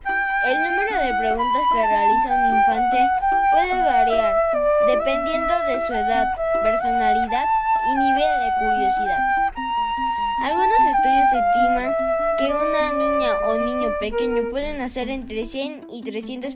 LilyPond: \new Staff \with { instrumentName = "flute" } { \time 4/4 \tempo 4 = 132 g''2 fis''4 b''4 | a''4 g''4 fis''4 g''4 | fis''4 e''4 d''4 e''4~ | e''4 fis''4 e''4 fis''4 |
a''4. g''8 fis''2 | g''4 ais''2 a''4 | g''4 f''4 e''4. d''8~ | d''2. ais'4 | }